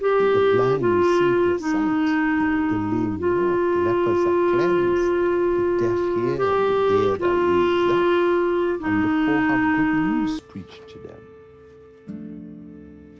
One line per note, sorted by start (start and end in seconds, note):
0.00 0.80 G4
0.80 1.59 F4
1.59 3.19 D#4
3.19 6.37 F4
6.37 7.17 G4
7.19 8.79 F4
8.79 10.39 D#4